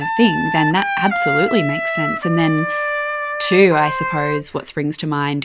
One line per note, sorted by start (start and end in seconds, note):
0.00 0.73 A5
0.75 1.10 G5
1.10 1.47 F5
1.47 2.20 E5
2.22 3.68 D5
3.70 4.43 C5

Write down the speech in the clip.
of thing then that absolutely makes sense. And then two i suppose what springs to mind